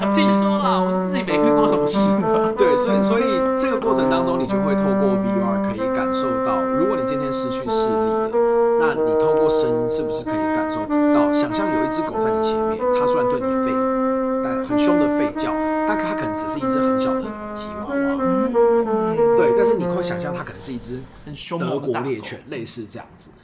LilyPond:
\new Staff \with { instrumentName = "bassoon" } { \time 4/4 \tempo 4 = 94 g4 fis4 d4 g8 a8 | b8 g8 c'4 c4 g4~ | g4 c'2. | a4 ais4 dis2 |
dis'4 d'4 dis'4 a4 | b4 c'2 d'4 | dis'2 c'4 gis4 | cis'8 c'8 ais8 a8 ais4 f4 | }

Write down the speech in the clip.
听说啦，我是自己没遇过什么事。对，所以所以这个过程当中，你就会透过 VR 可以感受到，如果你今天失去视力了，那你透过声音是不是可以感受到？想象有一只狗在你前面，它虽然对你吠，但很凶的吠叫，但它可能只是一只很小的吉娃娃。嗯，对。但是你会想象它可能是一只很凶的德国猎犬，类似这样子。